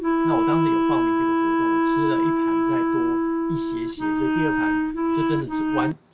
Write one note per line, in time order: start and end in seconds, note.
0.00 3.93 E4
3.97 4.93 D#4
4.93 5.42 E4
5.46 5.92 D#4